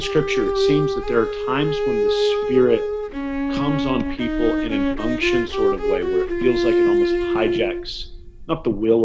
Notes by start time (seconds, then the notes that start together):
0.00 G4
1.02 G#4
3.12 C#4
4.19 D#4
4.69 C#4
4.98 D#4
5.21 F4
5.51 G4
5.78 G#4
6.01 F#4
6.28 F4